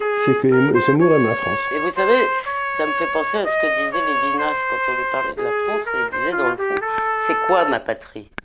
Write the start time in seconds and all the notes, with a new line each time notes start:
0.00 G#4
0.50 A#4
0.74 C5
0.99 C#5
1.95 C5
2.44 C#5
3.43 D#5
3.91 C#5
4.38 C5
5.37 G#4
5.85 A#4
6.12 C5
6.32 F4
6.58 G4
6.81 A4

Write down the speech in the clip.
c'est que Zemmour aime la France. Et vous savez, ça me fait penser à ce que disait Lévinas quand on lui parlait de la France. Et il disait, dans le fond, c'est quoi ma patrie?